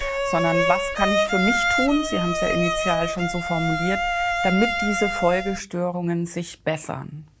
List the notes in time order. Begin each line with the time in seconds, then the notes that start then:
0.00 C#5
0.95 D#5
1.28 F5
1.88 D#5
3.18 F5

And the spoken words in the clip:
sondern was kann ich für mich tun? Sie haben es ja initial schon so formuliert, damit diese Folgestörungen sich bessern.